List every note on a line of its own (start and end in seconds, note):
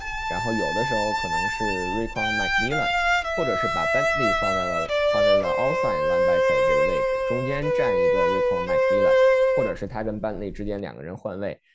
0.00 2.15 A5
2.15 2.70 G5
2.70 3.24 F5
3.24 4.87 E5
4.88 5.42 D5
5.42 7.61 C5
7.61 8.66 B4
8.66 9.75 C5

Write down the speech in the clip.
然后有的时候可能是 r a q u a n McMillan，或者是把 Bentley 放在了放在了 outside linebacker 这个位置，中间站一个 r a q u a n McMillan，或者是他跟 Bentley 之间两个人换位。